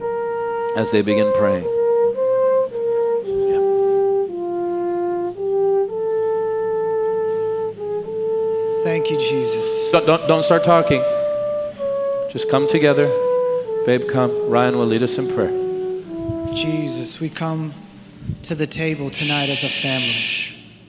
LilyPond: \new Staff \with { instrumentName = "horn" } { \time 4/4 \tempo 4 = 112 ais'2 c''4 ais'4 | c''4 ais'4 g'2 | f'2 g'4 a'4~ | a'2~ a'8 gis'8 a'4~ |
a'2. d''4~ | d''2 cis''4 a'4 | b'4. a'8 gis'2 | fis'2 e'2 | }